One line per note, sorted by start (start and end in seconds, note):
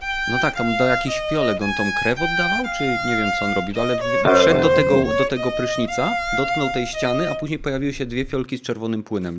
0.00 0.53 G5
0.55 1.07 F5
1.07 1.60 D#5
1.60 2.13 G#5
2.16 2.64 G5
2.64 3.70 F5
3.75 4.00 D#5
4.00 4.26 C#5
4.27 5.04 C5
5.04 5.30 C#5
5.35 5.87 D#5
5.87 6.93 F5
6.93 7.46 D#5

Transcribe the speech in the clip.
No tak, tam do jakichś fiolek on tą krew oddawał, czy nie wiem co on robił, ale Eee, wszedł do tego, no. do tego prysznica, dotknął tej ściany, a później pojawiły się dwie fiolki z czerwonym płynem,